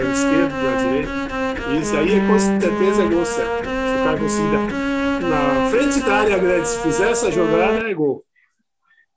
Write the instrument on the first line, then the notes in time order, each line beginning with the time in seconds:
cello
0.01 C#4
0.50 C4
1.05 C#4
1.30 C4
1.58 A#3
1.81 G#3
2.09 G3
2.62 G#3
3.12 A#3
3.64 C4
4.17 G#3
4.70 C#4
5.21 C4
5.75 C#4
6.00 C4
6.28 A#3
7.30 A3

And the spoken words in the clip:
na esquerda, na direita. Isso aí, com certeza, é gol certo. Se o cara conseguir na frente da área grande, se fizer essa jogada, é gol.